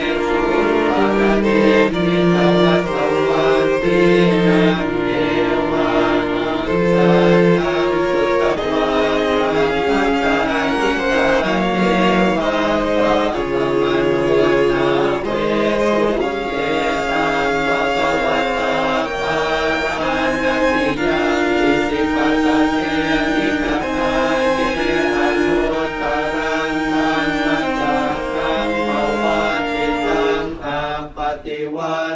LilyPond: <<
  \new Staff \with { instrumentName = "violin" } { \time 4/4 \tempo 4 = 63 ais'4. c''8 d''4 c''4~ | c''4 ais'2 c''4 | cis''4 dis''4 f''4 fis''4 | f''4 dis''4 cis''2 |
dis''4 f''2. | g''4 gis''4 f''4 g''4~ | g''4 gis''2 g''4~ | g''2 f''2 | }
  \new Staff \with { instrumentName = "violin" } { \time 4/4 f'4 g'8 a'8 ais'2 | a'4 f'2 a'4 | ais'4 gis'2 ais'8 c''8 | cis''4 c''4 gis'2 |
c''4 cis''2.~ | cis''4 c''4 ais'2~ | ais'4 c''4 ais'2~ | ais'4 c''2 ais'8 gis'8 | }
  \new Staff \with { instrumentName = "viola" } { \time 4/4 d'4. dis'8 f'4 g'4 | f'8 dis'8 d'2 f'4~ | f'4 dis'4 cis'2 | ais4 dis'4 f'2 |
gis'1 | ais'4 dis'4 f'4 dis'4~ | dis'2 f'4 dis'4~ | dis'2. d'4 | }
  \new Staff \with { instrumentName = "cello" } { \time 4/4 ais8 a8 g4 f4 dis4 | f4 ais,2 f4 | ais4 c'4 cis'4 ais4 | fis4 gis4 cis2 |
gis4 cis'2 c'4 | ais4 c'4 d'4 dis'4 | d'4 c'4 d'4 dis'4~ | dis'8 d'8 c'8 ais8 gis4 ais4 | }
>>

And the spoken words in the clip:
สุงปรนิมมิตวสวัตตีนังเทวานังสัททังสุตวาพรหมกายิกาเทวาสัททมนุสสาเวสุงเอตัมภควตาภาราณสิยังอิสิปตเนมิคทาเยอนุตรังธรรมจากกังปวัติตังอาปฏิวั